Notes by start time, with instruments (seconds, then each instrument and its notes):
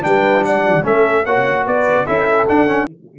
0.00 tuba G3, trombone D4, trumpet G5
0.06 horn B4
0.44 horn D5, trumpet F#5
0.83 tuba A3, trombone C#4, horn A4, trumpet E5
1.24 tuba A#3, trombone F#4, horn C#5, trumpet F#5
1.66 tuba B3, horn B4, trumpet D5
2.06 tuba C#4, trombone E4, horn A4, trumpet E5
2.48 trombone D4, tuba D4, trumpet F#5
2.67 trombone C#4